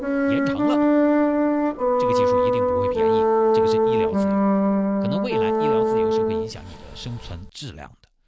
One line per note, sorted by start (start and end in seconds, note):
0.00 0.56 C#4
0.56 1.74 D4
1.77 2.94 B3
2.94 4.11 A3
4.11 5.28 G3
5.28 6.45 A3